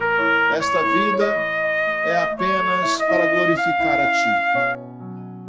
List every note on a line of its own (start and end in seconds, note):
0.00 0.59 A#4
0.59 1.19 C#5
1.19 2.37 D#5
2.37 2.96 C#5
2.99 3.56 D#5
3.56 4.75 F5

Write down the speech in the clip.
esta vida é apenas para glorificar a ti.